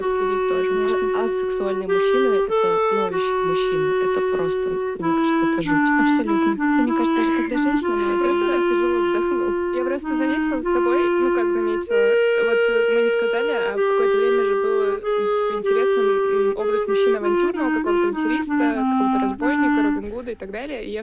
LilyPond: \new Staff \with { instrumentName = "clarinet" } { \time 4/4 \tempo 4 = 96 fis'2. g'4 | a'4 fis'2. | e'4 d'4 e'8 d'8 e'4 | d'8 f'2.~ f'8 |
dis'4 f'2 ais'4~ | ais'2 g'2 | gis'4 g'4. gis'8 g'8 f'8 | dis'8 f'8 dis'8 d'8 c'4 d'4 | }